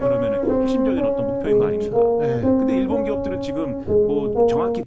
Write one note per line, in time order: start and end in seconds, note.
0.00 0.47 C#4
0.48 0.96 C4
0.96 1.45 C#4
1.45 1.92 G#3
1.92 2.41 A#3
2.42 2.89 C4
2.89 3.86 C#4
3.88 4.35 G#3
4.35 4.83 A#3